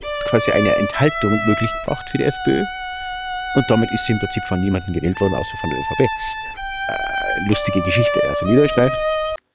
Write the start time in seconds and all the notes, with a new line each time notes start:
0.03 D5
0.92 E5
1.87 F#5
5.14 A5
6.56 G5
7.51 D5
8.45 D#5